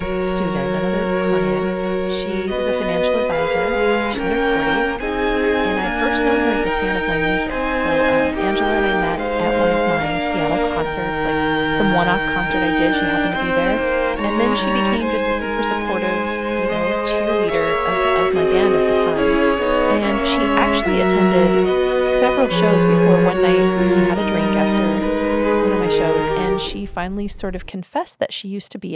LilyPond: <<
  \new Staff \with { instrumentName = "violin" } { \time 4/4 \tempo 4 = 72 cis''2. dis''4 | f''4 g''4 gis''2 | g''4 gis''4 g''4 f''4~ | f''4 g''2.~ |
g''4 ais''4 gis''2 | dis''4 e''4 dis''4 cis''4 | e''2 dis''4 cis''4~ | cis''4 dis''4 b'4 ais'4 | }
  \new Staff \with { instrumentName = "violin" } { \time 4/4 ais'2. b'4~ | b'4 ais'4 gis'4 ais'4~ | ais'4 c''4 g'4 c''4 | ais'1 |
c''4 cis''4 c''8 ais'8 c''4~ | c''4 cis''4 gis'2 | cis''4 ais'4 b'2 | ais'2~ ais'8 gis'4 g'8 | }
  \new Staff \with { instrumentName = "viola" } { \time 4/4 fis'1 | gis'4 cis'4 dis'4 ais4 | dis'1 | d'4 dis'2.~ |
dis'1 | gis'4. fis'4. e'8 dis'8 | cis'4 fis'2 gis'4 | fis'8 f'8 dis'2. | }
  \new Staff \with { instrumentName = "cello" } { \time 4/4 fis2. b4 | ais8 gis8 ais4 c'4 d'4 | dis'4 c'4 ais4 gis4 | ais4 dis2 dis'8 d'8 |
c'8 ais8 gis8 g8 gis2~ | gis4 ais4 c'4 cis'8 b8 | ais8 gis8 fis4 b4 f4 | fis4 g4 gis4 dis4 | }
>>